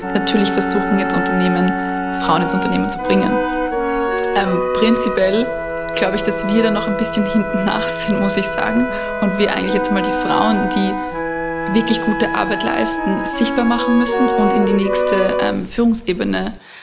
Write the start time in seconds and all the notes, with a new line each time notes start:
0.00 F#3 C#4 A4 F#5
2.21 A#4
2.96 B3 D#4 B4
3.69 A#3 C#4 C#5
4.07 F#4
4.42 B3 B4 D#5
5.18 E3 G#4 E5
8.88 G#3
9.62 B3 D#4 F#5
11.10 E3 E4 G#5
12.55 E4
12.96 D#4
13.31 C#4 C#5
13.75 B3
14.06 A#3 F#4 F#5
14.62 A4
14.81 B3 B4 D5